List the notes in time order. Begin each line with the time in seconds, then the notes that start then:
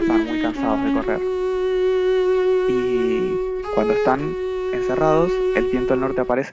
0.00 E4
0.26 D#4
0.55 C#4
1.01 F#4
3.63 G#4
4.19 F#4